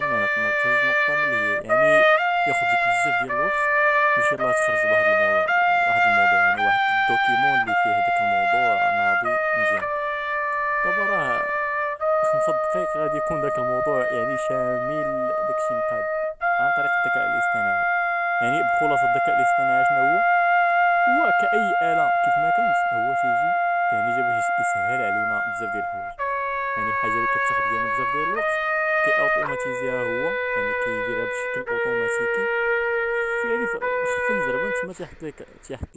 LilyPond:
\new Staff \with { instrumentName = "trumpet" } { \time 4/4 \tempo 4 = 55 d''4. dis''8 f''4 d''4 | dis''4 f''4 g''4 f''4~ | f''8 dis''8 d''2 dis''4~ | dis''2. f''4~ |
f''1~ | f''1 | cis''2 dis''4 b'4~ | b'4 ais'2 b'4 | }